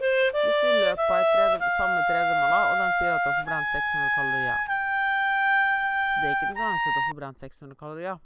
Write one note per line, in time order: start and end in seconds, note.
0.00 0.31 C5
0.32 0.94 D5
0.96 1.58 E5
1.59 3.44 F5
3.45 4.67 G#5
4.67 6.52 G5
6.55 7.12 A#5